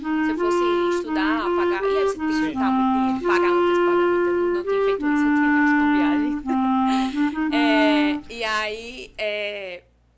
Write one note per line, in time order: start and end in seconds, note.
0.00 0.36 D#4
0.36 1.03 F4
1.03 1.39 D#4
1.41 1.77 F4
1.79 2.14 G4
2.15 2.51 D#4
2.51 3.21 C4
3.21 4.63 F4
4.63 4.98 G4
4.98 6.41 D4
6.42 7.12 C4
7.12 7.30 D4
7.31 7.49 D#4
7.49 8.20 D4